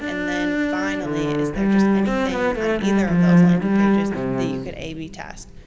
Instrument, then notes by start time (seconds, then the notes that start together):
cello
0.00 D4
1.03 D3
1.55 G3
2.06 C4
2.31 B3
2.55 A3
2.82 G3
3.09 F3
3.60 G3
4.14 C3